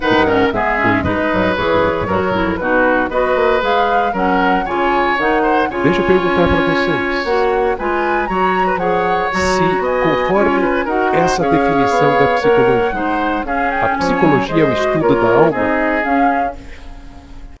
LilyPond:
<<
  \new Staff \with { instrumentName = "flute" } { \time 4/4 \tempo 4 = 116 fis''4 e''4 dis''4 cis''4~ | cis''4 b'4 dis''4 f''4 | fis''4 gis''4 fis''4 gis''4~ | gis''2 fis''4 gis''4 |
ais''4 fis''4 ais''4 gis''4~ | gis''4 fis''4 f''2 | fis''2 f''8 g''8 gis''4 | dis''4 cis''4 dis''4 f''4 | }
  \new Staff \with { instrumentName = "oboe" } { \time 4/4 b'8 ais'8 gis'4 b'2 | ais'4 fis'4 b'2 | ais'4 cis''4. c''8 cis''4~ | cis''2. b'4 |
cis''8. b'16 cis''2 dis''4 | cis''8 b'8 ais'8 c''8 cis''2~ | cis''4 c''4 gis'4 cis''4 | c''4 ais'4 gis'2 | }
  \new Staff \with { instrumentName = "clarinet" } { \time 4/4 dis'8 cis'8 b8 cis'8 dis'4 gis'4 | fis'8 e'8 dis'4 fis'4 gis'4 | cis'4 f'4 dis'4 f'4~ | f'2 fis'4 f'4 |
fis'4 gis'4 fis'2 | f'4 fis'4 gis'2 | ais'4 dis'4 cis'2 | gis'8 fis'8 f'4 dis'4 cis'4 | }
  \new Staff \with { instrumentName = "bassoon" } { \time 4/4 dis4 gis4. fis8 e4 | fis4 b,4 b8 ais8 gis4 | fis4 cis4 dis4 cis4 | cis'2 ais4 gis4 |
fis4 f4 fis4 b4 | cis'4 dis'4 cis'4 b4 | ais4 gis4 cis'4 f8 fis8 | gis4 ais4 c'4 cis'4 | }
>>